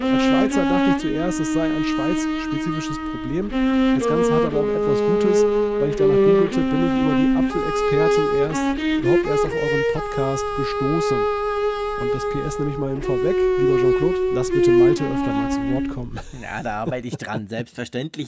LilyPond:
\new Staff \with { instrumentName = "viola" } { \time 4/4 \tempo 4 = 120 c'4 cis'4 dis'2~ | dis'2. c'4 | ais4 gis2. | g4 c'2 gis'4~ |
gis'4 cis'8 dis'8 f'8 gis'8 ais'4 | gis'1~ | gis'2 fis'2~ | fis'4 f'4 cis'2 | }